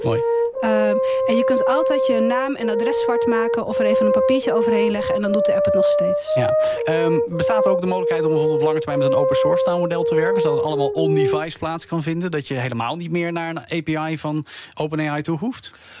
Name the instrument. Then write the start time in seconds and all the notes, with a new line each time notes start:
horn
0.00 A#4
0.53 C5
2.59 A#4
3.66 C5
4.42 A#4
4.96 C5
5.22 D5
6.25 D#5
6.76 A#4
7.31 C5
7.84 A#4
8.88 C5
9.91 A#4
10.69 G#4
10.92 G4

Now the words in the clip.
Mooi. Ehm, en je kunt altijd je naam en adres zwart maken of er even een papiertje overheen leggen en dan doet de app het nog steeds. Ja. Ehm, bestaat ook de mogelijkheid om bijvoorbeeld op lange termijn met een open source taalmodel te werken, zodat het allemaal on-device plaats kan vinden? Dat je helemaal niet meer naar een API van OpenAI toe hoeft?